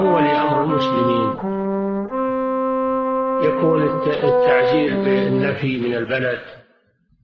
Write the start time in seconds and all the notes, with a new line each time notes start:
0.00 D4
0.66 C4
1.41 G3
2.08 C4
4.19 B3
4.87 G3